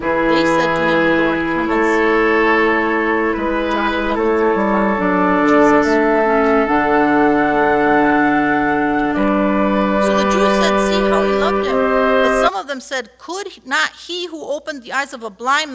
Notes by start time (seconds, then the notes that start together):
0.00 E3 E4 G#4 B4
1.66 A3 A4 C#5
3.33 G#3 B4
4.15 A3 A4 C#5
4.55 G3
4.98 F#3 D4 D5
5.41 D3
5.84 A3 E5
6.25 C#4
6.66 D3 D4 F#5
9.13 G3 B4 D5
10.01 G4
11.66 C4 C5 D#5